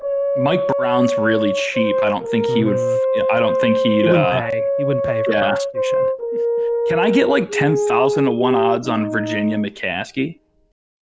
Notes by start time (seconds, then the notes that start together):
0.00 C#5
1.73 C5
2.20 A#4
2.64 C5
4.41 C#5
5.73 C5
6.18 A#4
7.48 G#4
8.36 G4
8.82 D#4